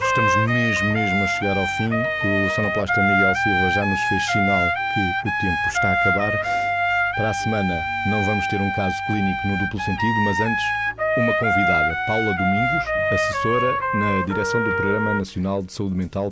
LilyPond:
\new Staff \with { instrumentName = "trumpet" } { \time 4/4 \tempo 4 = 126 c''4 dis''4 f''4 g''4 | dis''2 f''4 g''4 | gis''4 f''4 g''4 gis''4 | f''4 dis''8 f''4. g''4~ |
g''1~ | g''8 gis''8 ais''4 gis''4 dis''4 | f''4 fis''4 f''4 dis''4 | cis''4 c''4 ais'2 | }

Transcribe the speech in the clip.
estamos mesmo, mesmo a chegar ao fim. O sonoplasta Miguel Silva já nos fez sinal que o tempo está a acabar. Para a semana não vamos ter um caso clínico no duplo sentido, mas antes uma convidada, Paula Domingos, assessora na direção do Programa Nacional de Saúde Mental,